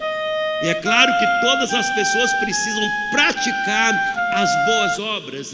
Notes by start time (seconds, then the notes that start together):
0.00 D#5
0.84 F5
1.68 G5
2.49 G#5
3.34 G5
4.14 F5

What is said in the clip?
E é claro que todas as pessoas precisam praticar as boas obras.